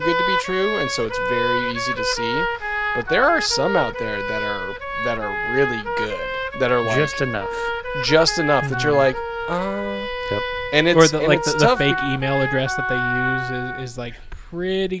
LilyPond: \new Staff \with { instrumentName = "oboe" } { \time 4/4 \tempo 4 = 138 b'4 cis''4. b'4. | cis''8 b'8 ais'4 gis'4 fis'8 gis'8 | ais'4 b'2 cis''4 | gis'4. ais'8 c''4 cis''4~ |
cis''4 ais'4 b'8 ais'8 gis'4 | fis'8 gis'8 ais'4 b'2~ | b'2 ais'4 fis'4 | gis'4 fis'2. | }